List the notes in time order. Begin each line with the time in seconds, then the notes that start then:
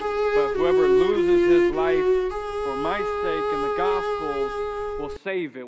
0.00 G#4
0.54 F#4
1.15 F4
1.73 F#4
2.30 G#4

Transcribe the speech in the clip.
but whoever loses his life for my sake and the gospel's will save it.